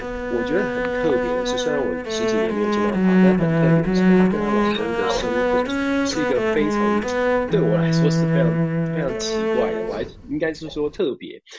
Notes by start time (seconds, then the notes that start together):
0.00 B3
2.05 A3
2.49 G#3
2.93 F#3
3.38 E3
3.86 F#3
4.30 G#3
4.75 A#3
5.21 B3
5.66 C#4
6.14 B3
6.35 A3
6.57 G#3
7.02 B3
7.51 E3
9.07 A3